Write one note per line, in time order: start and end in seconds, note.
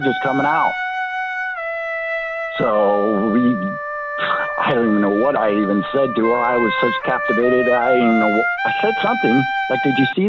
0.00 1.55 F#5
1.55 2.72 E5
2.72 6.22 D5
6.22 7.00 C5
7.02 7.41 D5
7.41 7.80 D#5
7.80 8.57 F5
8.57 10.13 G5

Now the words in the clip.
just coming out. So we, I don't even know what I even said to her. I was such captivated. I didn't know. I said something like, "Did you see